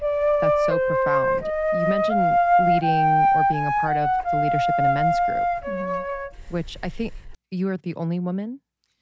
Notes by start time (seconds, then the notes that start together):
0.00 D5
0.69 C5
1.41 D#5
2.10 F5
2.81 G5
3.51 G#5
3.86 F#5
4.24 F5
5.61 C#5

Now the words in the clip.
that's so profound. You mentioned leading or being a part of the leadership in a men's group, which I think you are the only woman.